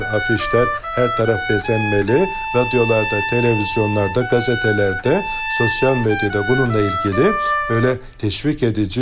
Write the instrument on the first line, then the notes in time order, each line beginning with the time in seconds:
oboe
0.00 F#5
0.39 D5
0.82 E5
1.23 F#5
1.63 G#5
2.07 A5
4.19 F#5
5.04 A5
6.09 G5
6.29 F#5
6.68 E5
7.11 D5